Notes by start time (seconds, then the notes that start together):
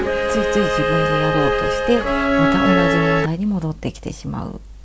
0.00 G#3 G#4 C5 D#5
2.03 C#4 C#5 E5
2.65 A4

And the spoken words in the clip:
ついつい自分でやろうとしてまた同じ問題に戻ってきてしまう